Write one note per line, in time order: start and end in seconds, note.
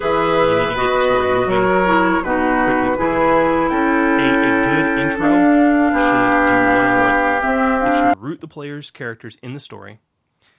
0.00 0.73 E3
0.00 0.72 G#4
0.00 1.47 B4
0.00 0.75 E5
0.73 1.46 B3
0.73 1.85 F#4
0.73 1.49 D#5
1.46 2.20 F#3
1.46 2.23 A#4
1.46 2.23 C#5
1.85 2.22 E4
2.23 2.97 B2
2.23 2.97 D#4
2.23 2.97 F#4
2.23 3.69 B4
2.97 3.70 E3
2.97 5.15 E4
2.97 3.70 G#4
3.69 5.18 C#4
3.69 5.92 A4
3.69 5.17 G5
5.15 7.37 D4
5.15 5.92 D4
5.15 7.41 F5
5.92 7.40 B3
5.92 8.14 G4
7.40 7.77 C4
7.40 8.14 C4
7.40 7.78 E5
7.79 8.14 D4
7.79 8.14 F5